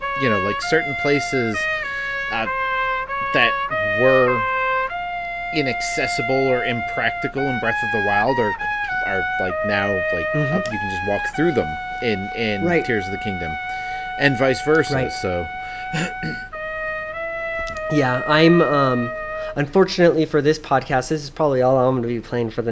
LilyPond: \new Staff \with { instrumentName = "trumpet" } { \time 4/4 \tempo 4 = 98 cis''4 f''4. dis''8 cis''4 | c''4 cis''4 dis''4 c''4 | f''1 | fis''8 gis''4 ais''8 gis''8 fis''4 dis''8~ |
dis''4. gis''4 fis''4.~ | fis''1~ | fis''2. dis''4 | e''4 dis''2. | }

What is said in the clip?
you know like certain places uh, that were inaccessible or impractical in Breath of the Wild are are like now like up, you can just walk through them in in Mm-hmm. Right. Tears of the Kingdom, and vice versa. Right. So Yeah, I'm um unfortunately for this podcast, this is probably all I'm going to be playing for the